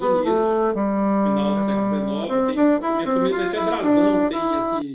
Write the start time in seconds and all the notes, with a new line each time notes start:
0.00 B3
0.24 A3
0.74 G3
2.28 C4
2.55 D4
2.81 E4
3.04 C4
3.30 F4
3.55 E4
3.81 D4
4.32 E4